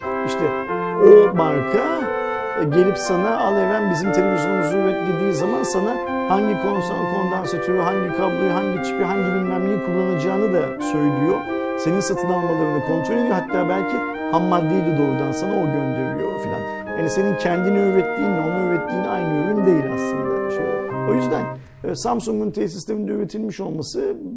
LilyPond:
<<
  \new Staff \with { instrumentName = "trumpet" } { \time 4/4 \tempo 4 = 89 c''4. d''8 e''4 fis''4 | g''4 a''4 f''4 g''4 | a''4 g''4 a''4 d''4 | g''4 f''4 e''2 |
g''2 a''2 | f''4 g''2. | ais''4 gis''4 f''2 | g''4 dis''4 d''4 c''4 | }
  \new Staff \with { instrumentName = "horn" } { \time 4/4 g'4 a'8 b'8 c''2 | d''4 e''4 d''4. c''8~ | c''2. b'4 | c''4 g'4 c''2 |
b'4 c''2. | ais'1~ | ais'4 c''4 ais'4. gis'8 | g'1 | }
  \new Staff \with { instrumentName = "trombone" } { \time 4/4 e'4 f'4 g'4 a'4 | g'8 f'8 e'4 a'4 g'4~ | g'8 f'4 e'8 f'4 g'4~ | g'1 |
f'4 g'4 f'4 dis'4 | f'4 dis'2.~ | dis'2. d'4~ | d'4. c'4 b8 dis'4 | }
  \new Staff \with { instrumentName = "tuba" } { \time 4/4 c'4 f4 c'4 b8 a8 | b4 cis'4 d'4 e'4 | f'4 c'4 f4 f'4 | e'8 d'8 c'8 b8 c'2 |
d'4 e'4 f'4 c'4 | d'4 dis'2. | g4 gis4 ais2 | b4 c'4 g4 c4 | }
>>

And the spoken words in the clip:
İşte o marka gelip sana al even bizim televizyonumuzu üret dediği zaman sana hangi kondansatörü, hangi kabloyu, hangi çipi, hangi bilmem neyi kullanacağını da söylüyor. Senin satın almalarını kontrol ediyor. Hatta belki ham maddeyi de doğrudan sana o gönderiyor filan. Yani senin kendini ürettiğinle onu ürettiğin aynı ürün değil aslında. Şey olarak. O yüzden e, Samsung'un tesislerinde üretilmiş olması